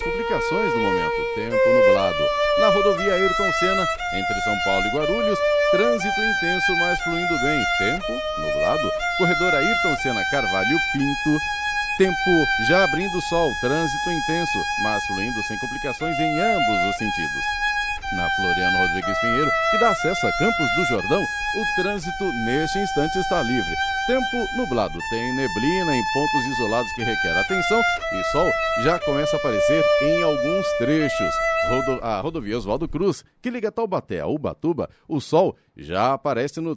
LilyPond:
\new Staff \with { instrumentName = "violin" } { \time 4/4 \tempo 4 = 60 ais'4. c''8 d''4 e''4 | f''4 d''4 g''4 f''4 | dis''4 f''4 g''4 gis''4 | g''4 gis''2. |
f''4 gis''4 g''4 e''4 | f''4 gis''4 g''2~ | g''4 a''2 g''8 f''8 | e''4 d''2 e''4 | }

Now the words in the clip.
complicações no momento. Tempo nublado. Na rodovia Ayrton Senna, entre São Paulo e Guarulhos, trânsito intenso, mas fluindo bem. Tempo nublado. Corredor Ayrton Senna Carvalho Pinto. Tempo já abrindo sol, trânsito intenso, mas fluindo sem complicações em ambos os sentidos. Na Floriano Rodrigues Pinheiro, que dá acesso a Campos do Jordão, o trânsito neste instante está livre. Tempo nublado, tem neblina em pontos isolados que requer atenção e sol já começa a aparecer em alguns trechos. Rodo a rodovia Oswaldo Cruz, que liga Taubaté a Ubatuba, o sol já aparece no